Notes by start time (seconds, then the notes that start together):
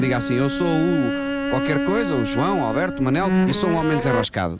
0.00 C#4
3.21 F#3
3.52 G#3
3.77 A#3
4.03 B3